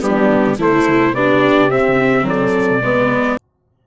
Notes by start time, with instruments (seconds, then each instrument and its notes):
0.00 bassoon G3, viola B3, horn D4, trumpet G4
0.58 bassoon A3, viola E4, horn A4, trumpet C5
1.13 bassoon B3, viola D4, horn G4, trumpet D5
1.69 viola C4, bassoon C4, trumpet E5
2.22 bassoon F#3, horn A4
2.28 trumpet D5
2.81 bassoon G#3, viola B3, horn B4